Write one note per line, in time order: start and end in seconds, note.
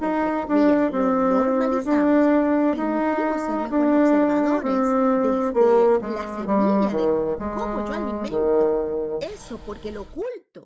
0.00 0.46 D#4
0.48 0.91 D4
0.91 1.83 C4
1.84 2.76 D4
2.76 3.68 D#4
3.70 4.62 D4
4.62 5.53 C4
5.53 5.99 A#3
6.01 6.46 G#3
6.46 6.90 G3
6.90 7.36 D#3
7.38 8.29 G#3
8.29 9.21 D#3